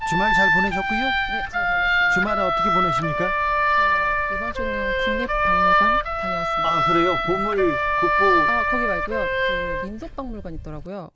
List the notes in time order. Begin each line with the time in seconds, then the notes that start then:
0.00 A5
0.70 G5
1.52 F5
2.26 E5
3.02 D5
4.55 C5
5.28 D5
6.04 E5
7.56 D5
9.10 C5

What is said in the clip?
주말 잘 보내셨고요. 네, 잘 보냈습니다. 주말에 어떻게 보내십니까? 저 이번 주는 국립박물관 다녀왔습니다. 아 그래요? 보물 국보. 아 거기 말고요. 그 민속박물관 있더라고요.